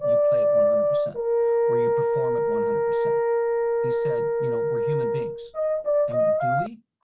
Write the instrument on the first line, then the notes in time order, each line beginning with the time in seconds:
horn
0.00 D5
1.15 A#4
5.54 D#5
5.84 D5
6.11 D#5
6.39 F5